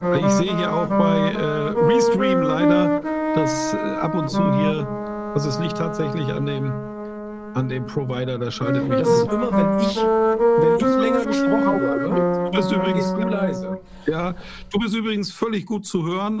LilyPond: \new Staff \with { instrumentName = "bassoon" } { \time 4/4 \tempo 4 = 139 f8 g8 gis4 g4 gis4 | ais4 c'4 d'4 dis'4~ | dis'2 g4 gis4~ | gis1~ |
gis1 | cis'8 c'8 ais8 gis8 g4 a4 | ais4 c'4 cis'2 | f4 fis2. | }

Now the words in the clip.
Ich sehe hier auch bei äh, Restream leider, dass äh, ab und zu hier, also es liegt tatsächlich an dem, an dem Provider, der schaltet mich. Das ist immer, wenn ich wenn ich länger gesprochen habe, du bist übrigens, du leise. Ja, du bist übrigens völlig gut zu hören.